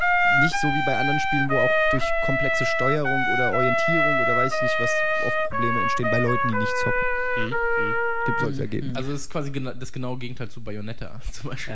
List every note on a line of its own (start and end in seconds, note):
0.00 0.50 F5
0.51 1.48 G5
1.48 1.98 D#5
2.00 3.00 E5
3.03 3.52 F#5
3.52 4.50 E5
4.50 5.50 D#5
5.51 6.01 C#5
6.02 6.26 D#5
6.26 6.51 C#5
6.52 7.51 B4
7.51 8.51 A#4